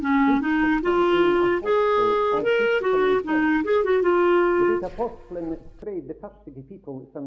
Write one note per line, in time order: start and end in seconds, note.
0.00 0.40 C#4
0.40 0.80 D#4
0.81 1.61 F4
1.62 2.42 G#4
2.42 2.80 A#4
2.80 3.20 F#4
3.23 3.63 D#4
3.64 3.84 G#4
3.84 4.02 F#4
4.02 4.82 F4